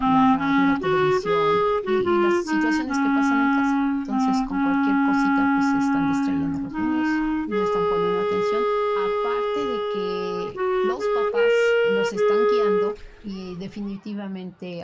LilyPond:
\new Staff \with { instrumentName = "clarinet" } { \time 4/4 \tempo 4 = 148 c'4 cis'4 fis'4 gis'4~ | gis'8 fis'8 f'4 dis'4 cis'4~ | cis'2 c'4 cis'4~ | cis'1~ |
cis'8 dis'2 gis'4.~ | gis'1~ | gis'2 fis'4 gis'4 | ais'2 gis'2 | }